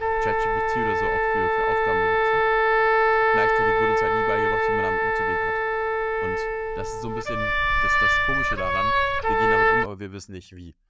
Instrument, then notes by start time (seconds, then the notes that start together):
oboe
0.00 A4
7.25 D5
8.56 C#5
9.22 A4